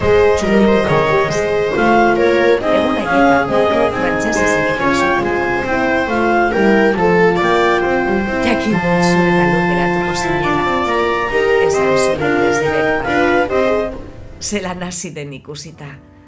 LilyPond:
<<
  \new Staff \with { instrumentName = "clarinet" } { \time 4/4 \tempo 4 = 138 dis''1 | f''4 cis''4 dis''4 f''4 | dis''4 gis''2~ gis''8 g''8 | gis''4 g''4 f''4 g''4 |
a''4 g''2. | a''1~ | a''4 ais''2 dis''4 | f''4 g''4 f''4 dis''4 | }
  \new Staff \with { instrumentName = "viola" } { \time 4/4 c''4 ais'8 c''8 cis''4 c''4~ | c''4 ais'4 gis'2~ | gis'2 c''4 cis''4 | c''2. ais'4 |
a'4 d''4 c''2~ | c''1 | d''2 ais'4 c''4 | ais'2 b'4 c''4 | }
  \new Staff \with { instrumentName = "horn" } { \time 4/4 gis'4 ais'4 gis'8 g'8 gis'4 | f'2 dis'4 cis'4 | c'8 cis'8 dis'2 f'4~ | f'4 e'4 f'4 e'4 |
f'2. e'4 | f'1~ | f'2 g'2 | f'4 dis'4 f'4 g'8 gis'8 | }
  \new Staff \with { instrumentName = "double bass" } { \time 4/4 gis4 g4 dis4 gis4 | a4 ais4 c'4 cis'4 | gis8 ais8 c'4 gis4 cis'4 | gis4 c'4 a4 g4 |
f4 ais4 c'8 g8 c'4 | f2. f'8 e'8 | d'8 c'8 ais4 dis'4 c'4 | d'4 dis'4 d'4 c'4 | }
>>